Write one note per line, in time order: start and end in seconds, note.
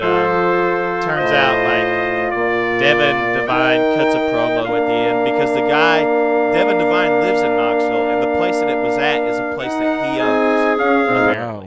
0.00 1.17 F3
0.00 3.48 F4
0.00 1.14 A4
0.00 1.15 C5
1.15 2.33 A2
1.15 2.32 C5
1.15 2.30 D#5
2.30 3.50 A#2
2.30 10.17 A#4
2.30 3.46 D5
3.46 4.65 D#3
3.46 4.64 D#4
3.46 4.63 G5
4.64 9.61 A#3
4.64 9.61 D4
4.64 9.59 F5
9.59 10.77 D#4
9.59 10.21 D#4
9.59 10.17 F#5
10.17 10.79 C4
10.17 11.34 G#4
10.17 10.76 G#5
10.77 11.06 C#4
10.77 11.34 F5
11.06 11.34 C4
11.06 11.34 D#4